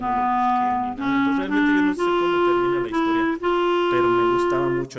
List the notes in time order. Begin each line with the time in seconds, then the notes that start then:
0.00 B3
0.97 C#4
1.47 D4
1.96 F4
2.89 E4
3.40 F4